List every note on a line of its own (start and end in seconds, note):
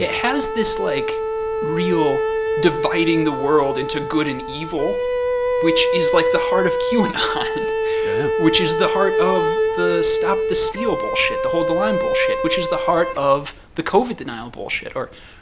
0.00 4.77 A4
4.77 7.13 B4
7.13 10.73 A4
10.75 13.15 C5